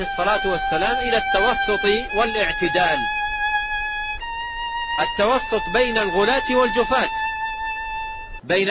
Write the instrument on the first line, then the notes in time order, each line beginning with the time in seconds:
violin
0.00 G5
2.08 G#5
4.20 A#5
5.27 A5